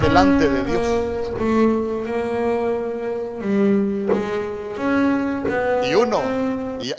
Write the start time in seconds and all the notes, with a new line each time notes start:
0.00 C#4
0.65 A#3
1.39 A3
2.05 A#3
3.41 G3
4.12 G#3
4.77 C#4
5.48 B3
6.15 C4